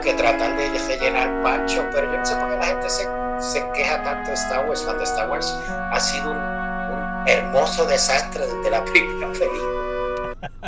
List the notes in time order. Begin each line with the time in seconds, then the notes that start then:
0.00 C#4 E4 G#4 E5
0.98 A#3 C#4 F#4
1.88 B3 D#5
3.79 G#3 G#4
4.25 E5
4.70 D#3 F#4 F#5
5.20 E3
5.65 F#3 A#3 C#5
8.47 F#4 A#4
9.40 B3 B4 D5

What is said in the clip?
que tratar de rellenar pancho, pero yo no sé por qué la gente se, se queja tanto de Star Wars cuando Star Wars ha sido un un hermoso desastre desde la primera película.